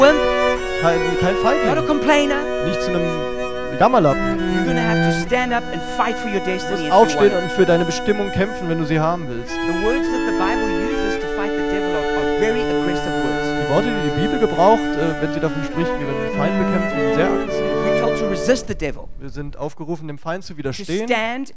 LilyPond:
<<
  \new Staff \with { instrumentName = "violin" } { \time 4/4 \tempo 4 = 103 d''4 fis''4. e''8 dis''4~ | dis''2. e''8 fis''8 | g''4 fis''2.~ | fis''1~ |
fis''16 gis''4 a''4. g''8 fis''8.~ | fis''1~ | fis''1 | e''2 d''2 | }
  \new Staff \with { instrumentName = "violin" } { \time 4/4 b'4 cis''8 b'8 cis''4 b'4~ | b'1~ | b'1~ | b'1~ |
b'4~ b'16 a'2~ a'8.~ | a'1~ | a'2. b'4~ | b'4 a'8 g'8 fis'2 | }
  \new Staff \with { instrumentName = "viola" } { \time 4/4 fis'1~ | fis'2. e'4~ | e'4 dis'2.~ | dis'1~ |
dis'16 e'2. d'8.~ | d'1~ | d'1~ | d'4 cis'4 a2 | }
  \new Staff \with { instrumentName = "cello" } { \time 4/4 b4 ais2 b4~ | b2. g8 fis8 | e4 b2.~ | b1~ |
b16 e'4 cis'2 d'8.~ | d'4~ d'16 d2~ d8.~ | d4 d'4. cis'8 b8 a8 | g4 a4 d2 | }
>>